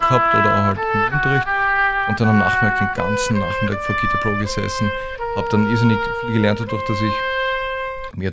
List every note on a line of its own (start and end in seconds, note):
0.00 0.74 E4
0.76 1.10 A4
1.10 1.45 F#4
1.45 2.19 G4
2.22 2.96 F#4
2.96 3.33 B4
3.34 3.70 C5
3.70 4.44 D5
4.44 5.19 C5
5.19 6.67 A#4
6.67 8.11 C5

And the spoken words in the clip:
gehabt oder auch halt irgendwie Unterricht und dann am Nachmittag den ganzen Nachmittag vor Guitar Pro gesessen, habe dann irrsinnig viel gelernt dadurch, dass ich mir